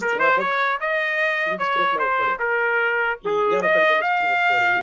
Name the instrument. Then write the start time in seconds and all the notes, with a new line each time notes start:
trumpet
0.01 A#4
0.19 C5
0.39 C#5
0.80 D#5
1.58 C#5
1.98 C5
2.39 A#4
3.24 G#4
3.61 D#5
4.01 F5